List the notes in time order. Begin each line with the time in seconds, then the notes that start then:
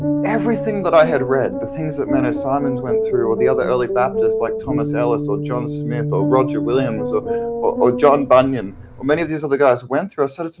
0.00 D4
0.50 C#4
1.01 B3
1.51 C#4
2.07 D4
2.34 C#4
2.59 B3
2.87 A3
3.10 G3
3.36 A3
3.61 F#3
3.87 G3
4.12 A3
4.66 D3
6.18 D4
6.74 C#4
6.96 B3
7.25 A#3
7.75 B3